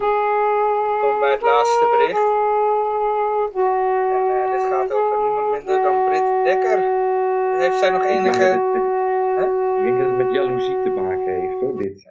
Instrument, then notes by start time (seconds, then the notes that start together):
saxophone
0.00 G#4
1.41 A#4
2.09 G#4
3.50 F#4
4.88 G#4
5.61 F#4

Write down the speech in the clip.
We komen bij het laatste bericht. En eh, dit gaat over niemand minder dan Britt Dekker. Heeft zij nog Ik enige... met, Hè? ik denk dat het met jaloezie te maken heeft hoor, dit.